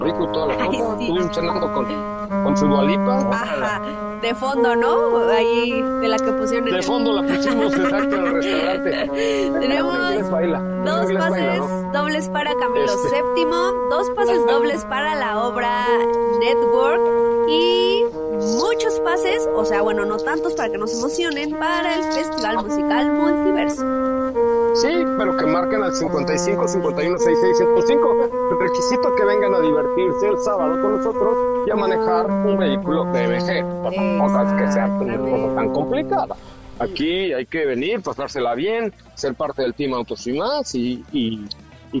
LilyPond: \new Staff \with { instrumentName = "bassoon" } { \time 4/4 \tempo 4 = 53 gis,4 gis4 g4 gis4 | ais4 c'4 cis'2 | cis4 fis2 b4~ | b8 ais8 gis4 ais2 |
dis2. dis'4 | d'4 c'8 ais8 c'4 f4 | ais4 b2 c'8 b8 | a8 g8 f4 g4 c4 | }